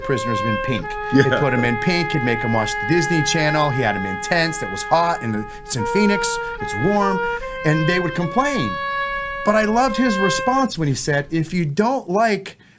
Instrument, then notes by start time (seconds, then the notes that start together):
oboe
0.00 C5
0.81 G#4
5.76 A#4
6.58 G#4
6.99 A#4
7.40 C5
8.20 C#5
9.86 C5